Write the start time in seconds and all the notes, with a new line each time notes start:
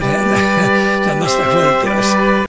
0.00 G3 G4 B4 D5
1.24 C4 C5 E5
1.82 G3 B4 D5